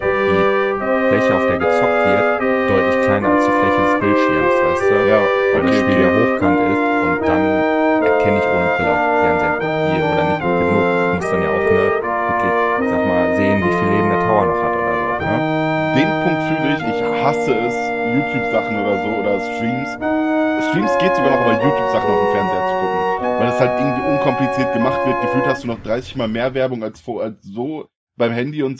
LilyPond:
<<
  \new Staff \with { instrumentName = "trumpet" } { \time 4/4 \tempo 4 = 75 d''4 dis''4 f''4 dis''4 | d''4 c''4 d''4 dis''4 | f''4 g''4 f''2 | g''4 f''4 dis''4 d''4 |
dis''2 d''4 g''4~ | g''4 f''2.~ | f''4 fis''4 gis''4 ais''4~ | ais''4 gis''2. | }
  \new Staff \with { instrumentName = "horn" } { \time 4/4 b'4 c''4 d''4 c''4 | b'4 c''4 b'4 c''4 | ais'2 c''4 ais'4~ | ais'4 a'4 ais'2~ |
ais'4 a'4 ais'2~ | ais'1~ | ais'2 cis''4. b'8 | cis''8 ais'8 dis''4 cis''4. b'8 | }
  \new Staff \with { instrumentName = "trombone" } { \time 4/4 g'2 gis'4 g'4 | f'4 g'2. | f'4 dis'2 d'4 | dis'8 d'8 c'4 g'4 f'4 |
dis'4 f'2 dis'4~ | dis'4 d'2.~ | d'4 dis'4 f'4 fis'4~ | fis'2. f'4 | }
  \new Staff \with { instrumentName = "tuba" } { \time 4/4 g4 c'4 b4 c'4 | d'4 dis'8 f'8 g'4 c'4 | d'4 dis'4 a4 ais4 | dis4 f4 g8 a8 ais4 |
c'4 f4 ais4 dis4~ | dis4 ais2.~ | ais4 dis'4 cis'8 b8 ais8 gis8 | fis4 b4 cis'2 | }
>>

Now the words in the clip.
die Fläche, auf der gezockt wird, deutlich kleiner als die Fläche des Bildschirms, weißt du? Ja, Weil okay, das Spiel okay. ja hochkant ist und dann erkenne ich ohne Brille auf dem Fernseher nicht viel oder nicht genug. Ich muss dann ja auch, ne, wirklich, ich sag mal, sehen, wie viel Leben der Tower noch hat oder so, ne? Den Punkt fühle ich. Ich hasse es, YouTube-Sachen oder so oder Streams. Streams geht sogar noch, aber YouTube-Sachen auf dem Fernseher zu gucken. Weil es halt irgendwie unkompliziert gemacht wird. Gefühlt hast du noch 30 mal mehr Werbung als, vor, als so beim Handy und